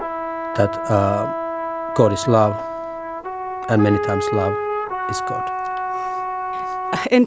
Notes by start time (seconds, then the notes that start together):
0.00 E4
3.24 F#4
3.78 G#4
4.89 F#4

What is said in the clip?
that uh, God is love, and many times love is God. in